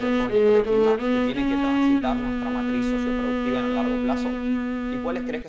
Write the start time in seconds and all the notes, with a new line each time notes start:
0.00 B3
0.29 G#3
0.65 A3
0.98 B3
1.35 C#4
2.01 B3